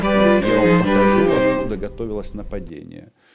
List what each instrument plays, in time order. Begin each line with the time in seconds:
0.00 cello G3, viola G4, violin B4 D5
0.23 viola F4
0.41 cello G#3, viola D#4, violin C5
0.47 violin C5
0.60 cello F3, violin G#4
0.83 cello G3, viola D4, violin G4 B4
1.08 viola D#4
1.15 viola F4
1.25 cello C3, viola D#4, violin C5